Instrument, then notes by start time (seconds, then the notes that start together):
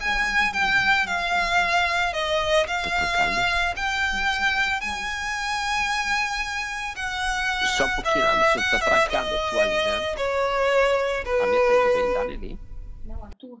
violin
0.00 G#5
0.53 G5
1.06 F5
2.13 D#5
2.67 F5
3.76 G5
4.80 G#5
6.95 F#5
8.05 E5
8.57 F#5
8.81 E5
9.09 D#5
10.17 C#5
11.25 B4